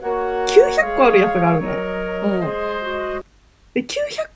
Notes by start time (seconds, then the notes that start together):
0.00 A#3 F#4 C#5 F#5
0.80 G#3 G#4 F5
1.59 F#3 A#4 D#5
2.40 G#3 G#4 C5
2.81 F#4